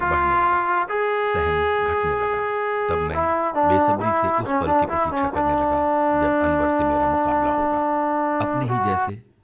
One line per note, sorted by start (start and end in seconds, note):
0.00 0.88 F4
0.88 3.11 G#4
3.13 3.54 E4
3.54 3.99 D4
4.00 4.44 E4
4.44 4.65 C#4
4.65 4.88 D4
4.88 5.10 E4
5.10 5.33 C#4
5.34 8.67 D4
8.68 9.09 F#4